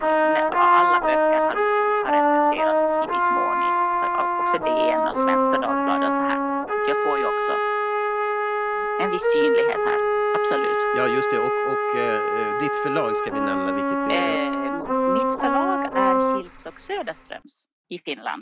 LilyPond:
\new Staff \with { instrumentName = "trombone" } { \time 4/4 \tempo 4 = 117 dis'4 f'4 dis'4 gis'4 | d'4 dis'4 f'2~ | f'4 dis'4 c'4 cis'4~ | cis'4 gis'2.~ |
gis'2 ais'4 gis'4~ | gis'1~ | gis'2 cis'2~ | cis'4 c'4 cis'4 c'4 | }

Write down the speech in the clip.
Alla böcker har, har recenserats i viss mån i också DN och Svenska Dagbladet och så här. Så jag får ju också en viss synlighet här. Absolut. Ja, just det. Och, och eh, ditt förlag ska vi nämna vilket är. Eh, mitt förlag är Schilds och Söderströms i Finland.